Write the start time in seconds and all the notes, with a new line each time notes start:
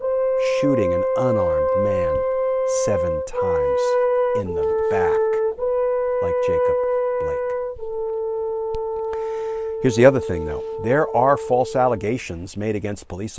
0.00 C5
3.33 B4
4.45 A4
5.58 B4
7.78 A4